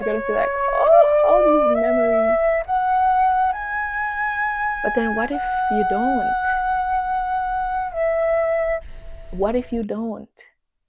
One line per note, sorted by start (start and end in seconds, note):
0.00 0.88 C#5
0.89 1.74 D5
1.74 2.63 E5
2.66 3.52 F#5
3.52 5.29 G#5
5.31 7.92 F#5
7.92 8.80 E5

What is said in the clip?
You're gonna feel like, oh, all these memories but then what if you don't? What if you don't?